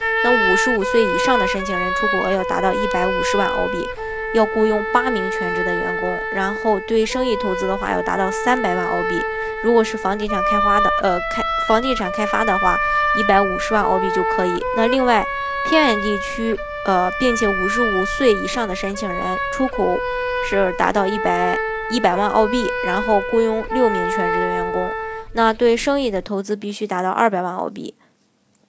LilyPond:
\new Staff \with { instrumentName = "oboe" } { \time 4/4 \tempo 4 = 76 a'4 b'4 cis''4 b'4~ | b'4 a'2.~ | a'4 b'4 a'2~ | a'4 d''4 e''4~ e''16 d''8.~ |
d''4. a'4 b'8 cis''4~ | cis''4 d''2. | cis''4 b'4. a'4. | b'2 a'2 | }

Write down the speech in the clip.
那五十五岁以上的申请人出口额要达到一百五五十万澳币。要雇佣八名全职的员工，然后对生意投资的话要达到三百万澳币。如果是房地产开发的，呃，开房地产开发的话，一百五十万澳币就可以。那另外偏远地区，呃，并且五十五岁以上的申请人出口是达到一百一百万澳币，然后雇佣六名全职的员工。那对生意的投资必须达到二百万澳币。